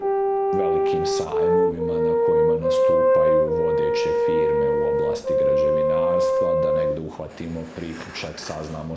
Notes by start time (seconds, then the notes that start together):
0.00 G4
1.30 A4
1.77 A#4
2.61 C5
3.47 A#4
5.24 C5